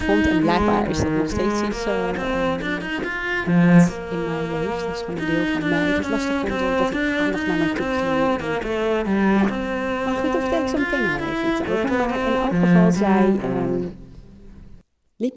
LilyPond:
\new Staff \with { instrumentName = "cello" } { \time 4/4 \tempo 4 = 139 dis'4 gis4 dis4 gis4 | ais4 c'4 d'8 dis'8 f'4 | f4 ais2. | dis'4 d'4 cis'4 c'4 |
d'4 dis'4 c'4. ais8 | a4 g4 c'2~ | c'4 f'4 e'4 a8 b8 | c'4 f4 g4 c4 | }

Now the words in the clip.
vond. En blijkbaar is dat nog steeds iets uh, um, wat in mij leeft. Dat is gewoon een deel van mij die het lastig vond dat die aandacht naar mij toe ging. En ja, maar goed, daar vertel ik zo meteen nog wel even iets over. Maar in elk geval, zij um, liet